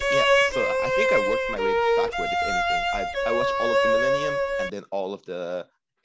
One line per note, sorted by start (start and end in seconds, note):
0.00 0.51 C#5
0.51 1.56 C5
1.56 2.08 A#4
2.11 3.14 F5
3.14 4.70 C#5